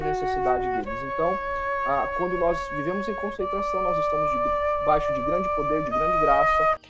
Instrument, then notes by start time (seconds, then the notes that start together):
flute
0.00 F#4
0.85 C#5
3.38 D5
5.90 D#5